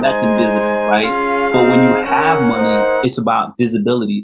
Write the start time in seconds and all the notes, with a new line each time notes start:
0.00 G#3 D#4 C5 G#5
1.02 C#4 F4 G#4 F5
1.52 C4 D#4
2.03 A#3 C#4 A#4 F#5
2.54 D#4 C5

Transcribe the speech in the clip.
That's invisible, right? But when you have money, it's about visibility.